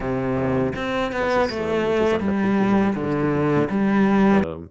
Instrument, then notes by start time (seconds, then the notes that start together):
cello
0.00 C3
0.75 C4
1.12 B3
1.49 A3
2.20 G3
2.95 D3
3.70 G3